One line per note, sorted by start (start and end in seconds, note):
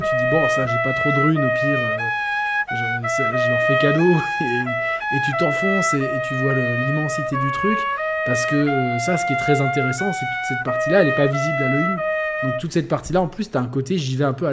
0.00 0.66 D#5
0.66 1.33 E5
1.35 1.98 D#5
1.98 2.64 G#5
2.67 3.00 F#5
3.02 3.32 E5
3.32 3.98 D#5
3.98 4.65 G#5
4.65 4.99 E5
5.00 5.32 G#5
5.32 5.98 E5
5.99 7.32 D#5
7.32 7.97 C#5
7.97 8.64 D#5
8.66 9.97 F5
9.97 10.64 F#5
10.66 11.32 D#5
11.32 11.97 E5
11.97 12.63 D#5